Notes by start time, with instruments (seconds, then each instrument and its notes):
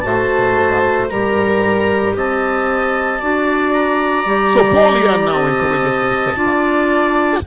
0.00 bassoon A3, clarinet F#4 A5, viola C5
1.09 bassoon G3, clarinet G4 A#5, viola A#4
2.16 bassoon C4, viola D#5, clarinet A5
3.20 bassoon D4, clarinet F#4, viola D5
3.72 clarinet A#5
4.25 bassoon G3, clarinet G4
5.30 bassoon C4, viola D#5, clarinet A5
6.35 bassoon D4, clarinet F4, viola D5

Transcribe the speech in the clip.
Bible study or Bible teaching, whatever you want to call it. So Paul here now encourages us to be steadfast. Let's